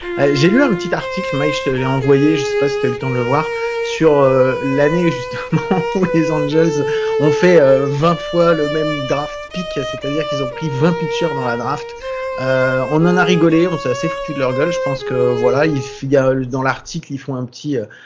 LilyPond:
\new Staff \with { instrumentName = "violin" } { \time 4/4 \tempo 4 = 120 f'2 c''4. ais'8 | gis'2 ais'2 | b'2. ais'4 | b'4 a'2. |
d''2. dis''4 | d''4 ais'2. | c''2 gis'4 cis''4~ | cis''4 c''4 gis'2 | }